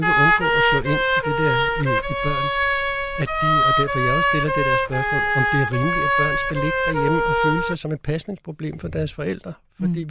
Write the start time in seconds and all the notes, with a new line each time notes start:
0.01 G#4
0.40 A#4
0.84 C5
1.22 A#4
1.85 C5
2.02 C#5
3.26 D#5
3.86 C#5
4.46 C5
4.91 G#4
5.71 C#5
6.54 C5
6.94 A#4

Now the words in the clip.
ikke undgå at slå ind i det der i, i børn, at de, og derfor jeg også stiller det der spørgsmål, om det er rimeligt, at børn skal ligge derhjemme og føle sig som et pasningsproblem for deres forældre, fordi mm.